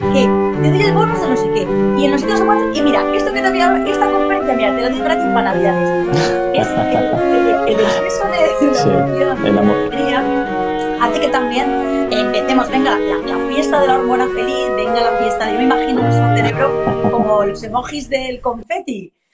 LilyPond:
<<
  \new Staff \with { instrumentName = "flute" } { \time 4/4 \tempo 4 = 109 b'4 a'2 b'4 | c''4 d''4 e''4 d''4 | e''4 f''4 gis''4 fis''4~ | fis''4 f''4 dis''2 |
f''8 dis''8 cis''4 fis''2 | e''8 gis''8 fis''8 e''8 dis''4 cis''8 b'8 | cis''2 dis''4 f''4 | fis''4 f''4 dis''2 | }
  \new Staff \with { instrumentName = "horn" } { \time 4/4 g'4 fis'8 g'8 a'4 g'4 | a'4 g'2.~ | g'4 gis'8 ais'8 c''4 cis''4 | dis''4. cis''4. c''4 |
cis''4 gis'4 cis''8 b'8 ais'4 | b'4 fis'2 gis'4 | fis'8 gis'8 ais'4 b'2 | ais'4. gis'8 g'2 | }
  \new Staff \with { instrumentName = "viola" } { \time 4/4 d'1 | e'4 d'4 c'4 d'4 | c'2 f'2 | dis'4 f'8. gis'16 ais'4 gis'4~ |
gis'8 fis'8 e'8 dis'8 cis'4 dis'4~ | dis'4 cis'4 b8 cis'8 dis'4 | cis'4 fis'2 gis'4 | dis'4 d'4 ais2 | }
  \new Staff \with { instrumentName = "double bass" } { \time 4/4 g4 d8 e8 fis4 g4 | a4 b4 c'4 b4 | c'4 gis8 g8 f4 ais4 | c'4 cis'4 fis4 gis4 |
cis4 cis'8 b8 ais8 gis8 fis4 | gis4 ais4 b4 gis4 | ais4 fis4 b4 ais8 gis8 | ais4 ais,4 dis2 | }
>>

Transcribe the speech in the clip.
Que te doy el bonus de no sé qué y en los sitios no y mira, esto que te voy a esta conferencia, mira, te la doy gratis para Navidades. Es el, exceso de, la emoción, de la alegría, hace que también empecemos, venga, la, fiesta de la hormona feliz, venga la fiesta, de, yo me imagino nuestro cerebro como los emojis del confeti.